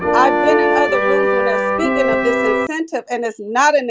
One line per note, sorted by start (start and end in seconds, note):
0.00 0.45 A#3
0.00 0.91 D4
0.00 0.90 F4
0.00 1.78 D5
0.45 0.88 A3
0.88 1.78 G3
0.88 2.67 G4
0.88 1.80 B4
1.78 2.67 C4
1.78 2.23 C5
1.78 2.67 E5
2.23 2.67 B4